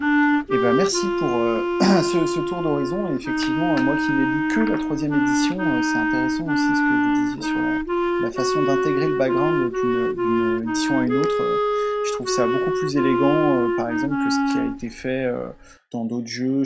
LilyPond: \new Staff \with { instrumentName = "clarinet" } { \time 4/4 \tempo 4 = 130 d'4 g'4 f'2~ | f'2. dis'4~ | dis'2. d'4 | dis'2 d'2 |
dis'4 f'4 fis'2 | f'4 fis'4 f'4 dis'4 | gis'2~ gis'8 fis'4. | f'2 dis'8 cis'4. | }